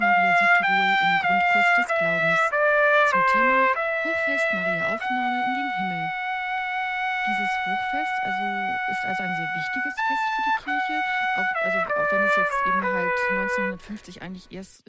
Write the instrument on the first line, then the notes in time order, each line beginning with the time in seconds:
trumpet
0.00 F5
0.62 G5
1.23 F5
1.88 E5
2.51 D5
3.12 C5
3.75 E5
5.00 F#5
9.96 A5
10.66 F#5
11.54 E5
11.88 D5
12.50 C#5
12.82 B4